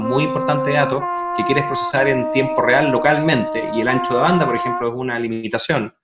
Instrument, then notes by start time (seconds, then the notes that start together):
trombone
0.00 C4
0.98 F4
1.94 D#4
3.87 F4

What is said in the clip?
muy importante de datos que quieres procesar en tiempo real localmente y el ancho de banda, por ejemplo, es una limitación.